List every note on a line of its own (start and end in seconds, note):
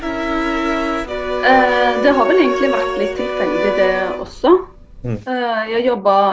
0.00 1.03 C#4
0.00 1.07 E4
0.00 1.05 A#4
0.00 1.07 E5
1.03 2.08 B3
1.03 4.23 F#4
1.03 2.13 B4
1.03 2.10 D5
2.10 3.18 A#3
2.10 3.15 C#5
2.10 3.16 C#5
3.16 4.23 B3
3.16 4.22 B4
3.16 4.22 D5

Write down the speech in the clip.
Eh, det har vel egentlig vært litt tilfeldig, det også. Mm. Eh, jeg jobba